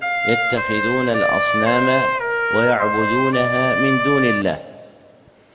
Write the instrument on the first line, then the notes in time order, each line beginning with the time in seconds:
trumpet
0.01 F5
0.57 C5
1.13 D5
1.65 C5
2.20 A#4
2.79 C5
3.32 D5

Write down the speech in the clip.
يتخذون الأصنام ويعبدونها من دون الله.